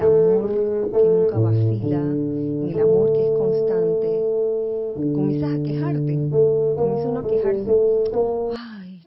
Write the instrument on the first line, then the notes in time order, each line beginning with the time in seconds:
tuba
0.00 A3
0.42 G#3
0.92 A3
1.33 A2
1.82 D3
2.73 A3
4.96 D3
6.31 A3
6.76 A#3
7.23 A3
7.42 G3
7.66 A3
8.12 A#3